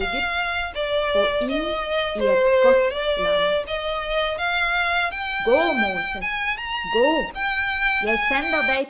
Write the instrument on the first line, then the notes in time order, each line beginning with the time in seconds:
violin
0.00 F5
0.75 D5
1.48 D#5
2.20 C5
2.90 D5
3.67 D#5
4.38 F5
5.11 G5
6.21 G#5
6.57 A#5
7.34 G5
8.06 G#5
8.42 G5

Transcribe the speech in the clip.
Egypt og inn i et godt land. Gå, Moses, gå, jeg sender deg